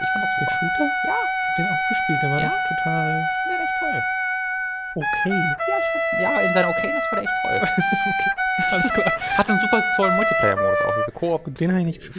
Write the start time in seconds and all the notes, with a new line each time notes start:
0.00 F#5
5.00 G#5
5.29 F#5
5.58 E5
7.24 F#5
7.79 G5
8.36 F#5
8.89 E5
9.20 F#5
9.29 G5
9.47 F#5
10.01 E5
10.56 D5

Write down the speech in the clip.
Ich fand das super. Der Shooter? Ja. Ich habe den auch gespielt, der war ja? total. Ich fand den echt toll. Okay. Ja, ich fand, ja, in seiner Okayness war der echt toll. okay, alles klar. Hatte einen super tollen Multiplayer-Modus auch, diese Koop. Den habe ich nicht gespielt.